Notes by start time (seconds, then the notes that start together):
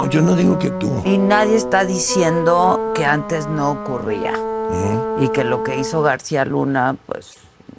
0.00 F#3
1.01 B2
2.06 B3
2.56 A3
3.05 G#3
4.06 A3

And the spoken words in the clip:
No, yo no digo que tú. Y nadie está diciendo que antes no ocurría. Y que lo que hizo García Luna, pues.